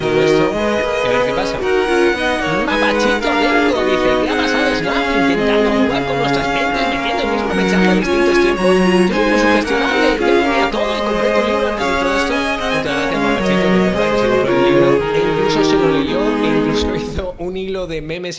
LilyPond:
<<
  \new Staff \with { instrumentName = "violin" } { \time 4/4 \tempo 4 = 112 dis''2. fis''4~ | fis''4 gis''8 fis''8 f''4 dis''4 | fis''4 f''4 dis''4 f''4~ | f''2 fis''4 gis''4 |
ais''4 gis''4 fis''4 f''4 | dis''2 f''8 fis''8 gis''8 fis''16 gis''16 | fis''8 f''8 dis''2 cis''4 | ais'2 gis'2 | }
  \new Staff \with { instrumentName = "violin" } { \time 4/4 ais'4 b'2 ais'4 | dis''8 cis''8 b'4 ais'8 gis'8 fis'4 | gis'1~ | gis'4 ais'2 cis''4~ |
cis''4 c''4 ais'4 gis'8 ais'8 | c''2 cis''4 dis''4 | cis''2 c''4 ais'8 gis'8~ | gis'4 g'4 dis'2 | }
  \new Staff \with { instrumentName = "viola" } { \time 4/4 fis'4 gis'2 fis'8 f'8 | dis'2 d'4 dis'4~ | dis'4 cis'4 c'4 cis'4~ | cis'2~ cis'8 dis'8 f'4 |
fis'8 f'8 dis'4 cis'8 dis'8 f'8 g'8 | gis'1 | cis'4 ais'4 gis'8 fis'8 f'4 | dis'4. cis'8 b2 | }
  \new Staff \with { instrumentName = "cello" } { \time 4/4 dis4 gis8 ais8 b8 cis'8 dis'8 cis'8 | b8 ais8 gis4 ais4 b4 | c'4 cis'4 gis4 cis4 | cis'8 c'8 ais8 gis8 fis4 cis'4 |
fis4 gis4 ais8 c'8 cis'4 | gis2 cis'4. c'8 | ais8 gis8 fis4 gis4 cis4 | dis2 gis2 | }
>>